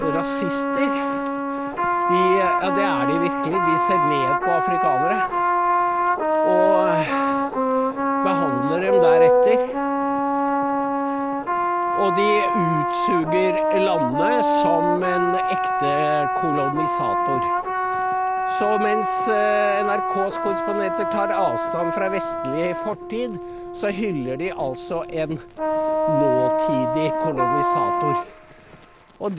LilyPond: \new Staff \with { instrumentName = "trombone" } { \time 4/4 \tempo 4 = 68 cis'2 f'4 cis'4 | f'4 fis'4 f'4 dis'4 | cis'8 c'8 cis'4 b4 cis'4~ | cis'4 f'2 dis'4 |
d'4 fis'2 f'4 | fis'2. e'4~ | e'2 f'2~ | f'4 dis'2 f'4 | }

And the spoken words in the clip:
rasister. De, ja, det er de virkelig. De ser ned på afrikanere. Og behandler dem deretter. Og de utsuger landet som en ekte kolonisator. Så mens eh, NRKs korrespondenter tar avstand fra vestlig fortid, så hyller de altså en nåtidig kolonisator. Og